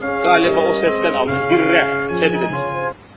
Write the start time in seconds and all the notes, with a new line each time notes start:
0.00 C#4 G#4 F5
0.43 G3 A#4 D#5
0.83 G#3 C4 G#4
1.26 C#3 C#4 F5
2.08 F3 G#5
2.33 D#4
2.49 C#3 F4 C#5
2.72 C5